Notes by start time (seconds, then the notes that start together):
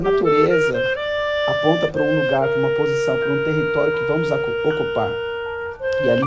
0.02 G4
0.23 A4
0.48 A#4
0.73 C5
0.95 D5
1.92 C5
2.40 A#4
5.79 C5